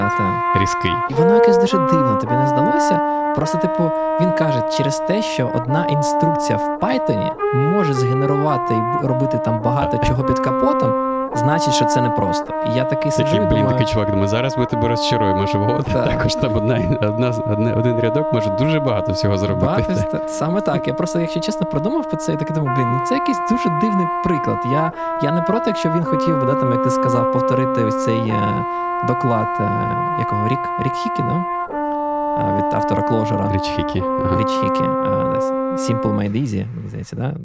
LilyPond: \new Staff \with { instrumentName = "trombone" } { \time 4/4 \tempo 4 = 53 f'4 ais8 c'8 d'4 dis'4~ | dis'4 d'4 dis'8 gis'8 g'8 f'8 | dis'8 d'8 c'4 d'4 dis'4~ | dis'4 d'4 dis'2~ |
dis'1 | f'2 e'4 c'4~ | c'4 f'2. | d'2 c'2 | }